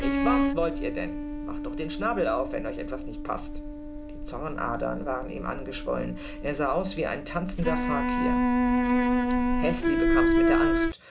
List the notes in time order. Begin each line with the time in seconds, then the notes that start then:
0.00 C#4
0.53 D4
7.63 B3
9.82 E4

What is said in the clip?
nicht? Was wollt ihr denn? Macht doch den Schnabel auf, wenn euch etwas nicht passt. Die Zornadern waren ihm angeschwollen. Er sah aus wie ein tanzender Fakir. Häsli bekam's mit der Angst,